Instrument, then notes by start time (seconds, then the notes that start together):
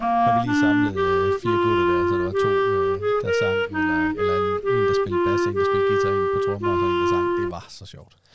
clarinet
0.00 A#3
0.45 D4
0.93 G4
1.42 F4
2.31 G4
2.99 G#4
3.23 A#4
3.70 D#4
4.14 G#4
4.62 G4
5.07 F4
5.53 G4
6.60 F4